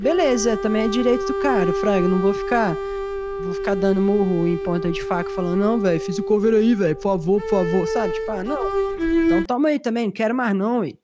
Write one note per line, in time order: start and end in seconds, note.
0.02 7.37 G4
7.37 8.43 A4
8.45 8.97 G4
8.98 9.45 E4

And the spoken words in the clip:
Beleza, também é direito do cara, Fraga. Não vou ficar vou ficar dando murro em ponta de faca falando, não, velho, fiz o cover aí, velho, por favor, por favor, sabe? Tipo, ah, não. Então toma aí também, não quero mais não, ué.